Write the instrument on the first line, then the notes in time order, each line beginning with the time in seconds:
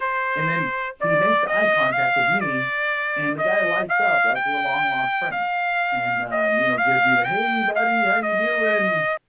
trumpet
0.00 C5
1.00 D5
1.46 D#5
1.92 F5
2.40 D5
3.37 D#5
3.88 F5
4.35 G5
5.31 F5
6.30 D#5
6.77 F5
7.24 G5
7.75 F5
8.22 D#5